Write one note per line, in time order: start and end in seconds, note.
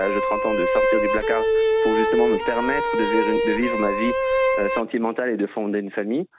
0.00 1.20 C5
1.21 2.39 A4
2.39 3.59 A#4
3.61 4.81 C5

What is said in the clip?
l'âge de 30 ans de sortir du placard pour justement me permettre de vivre, de vivre ma vie euh, sentimentale et de fonder une famille.